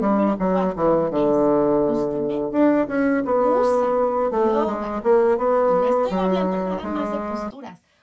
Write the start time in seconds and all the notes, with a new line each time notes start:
0.00 G3
0.39 F#3
0.75 E3
1.10 D3
2.51 D4
2.87 C#4
3.25 B3
4.31 A3
4.66 G#3
5.03 A#3
5.37 B3
6.09 F#3
6.82 G#3